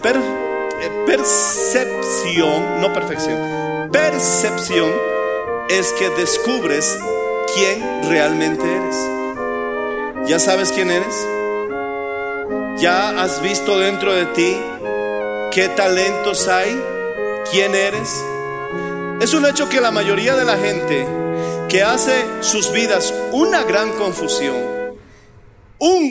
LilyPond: <<
  \new Staff \with { instrumentName = "trumpet" } { \time 4/4 \tempo 4 = 77 c''4. d''8 dis''4 f''4 | g''4 f''4 dis''4 d''4~ | d''8 dis''8 f''4 g''4 c''4 | d''4 dis''4 c''4 f''4 |
dis''4 f''4. fis''8 gis''8 fis''8 | f''4 dis''2 cis''4~ | cis''4 a'4 b'4 gis'4 | a'4 b'4 cis''4 b'4 | }
  \new Staff \with { instrumentName = "horn" } { \time 4/4 g'4 gis'4 ais'4 gis'4 | ais'4 a'4 c''4 ais'4~ | ais'4 c''4 g'2 | gis'4 g'4 gis'2~ |
gis'2 ais'4 c''4 | cis''4. c''16 ais'16 c''4 gis'4~ | gis'4 fis'2 e'4~ | e'8 dis'8 e'2. | }
  \new Staff \with { instrumentName = "trombone" } { \time 4/4 dis'4. f'8 ais8 c'8 d'4 | dis'8 d'8 c'4 f'2 | g'4 f'4 d'4 dis'4 | f'8 dis'16 d'16 dis'2 cis'4 |
gis4 cis'2 dis'4 | cis'8 f'8 ais'4 gis'8 fis'8 f'4 | cis'2 b2 | a4 b4 a4 b4 | }
  \new Staff \with { instrumentName = "tuba" } { \time 4/4 c'8 ais8 gis4 g4 f4 | dis4 f4 a4 ais4 | a8 g8 a4 b4 c'4 | b4 c'4 gis4 cis'4 |
c'4 cis'4 ais4 gis4 | ais8 gis8 fis4 gis4 cis4 | f4 fis8 e8 dis4 e4 | fis4 gis4 a4 gis4 | }
>>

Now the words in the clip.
per- eh, percepción, no perfección, percepción es que descubres quién realmente eres. ¿Ya sabes quién eres? ¿Ya has visto dentro de ti qué talentos hay? ¿Quién eres? Es un hecho que la mayoría de la gente que hace sus vidas una gran confusión, un